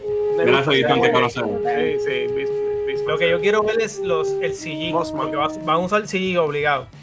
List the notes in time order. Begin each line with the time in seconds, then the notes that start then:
0.00 G#4
0.68 A#4
1.34 G#4
3.94 G4
4.58 D#4